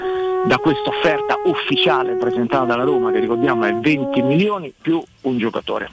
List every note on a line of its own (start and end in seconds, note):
0.00 0.54 F#4
0.54 1.64 G#4
1.65 2.47 F#4
2.49 2.75 F4
2.75 3.29 F#4
3.29 3.84 F4
3.85 4.39 C#4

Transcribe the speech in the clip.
da questa offerta ufficiale presentata dalla Roma, che ricordiamo è 20 milioni più un giocatore.